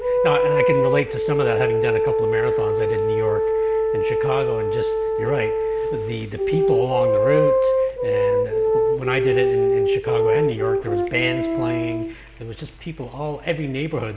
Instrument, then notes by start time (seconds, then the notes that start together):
horn
0.00 B4
1.06 A4
6.36 G4
6.87 C5
7.96 B4
8.48 A4
9.02 G4
10.03 A4
10.57 G4
10.86 F4
11.10 E4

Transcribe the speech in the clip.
Now, and I can relate to some of that, having done a couple of marathons. I did in New York and Chicago, and just you're right, the the people along the route. And when I did it in, in Chicago and New York, there was bands playing. There was just people all every neighborhood.